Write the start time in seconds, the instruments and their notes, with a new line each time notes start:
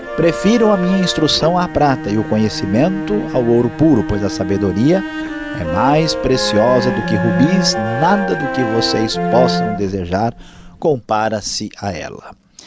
0.00 cello A#3 F4, horn A#4, flute D5
1.42 cello D#3 D#4, flute G5
4.91 cello D#4
5.27 cello D4
5.61 cello C4, horn C5
5.94 cello A#3
6.31 cello G#3 F4, flute G#5
6.66 cello G3
7.02 cello F3, horn C#5
7.72 cello A#3, flute G5
8.40 cello C4 E4, horn C5
8.77 horn A#4
9.08 cello F3 F4, horn A4, flute F5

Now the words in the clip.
Prefiram a minha instrução à prata e o conhecimento ao ouro puro, pois a sabedoria é mais preciosa do que rubis, nada do que vocês possam desejar compara-se a ela.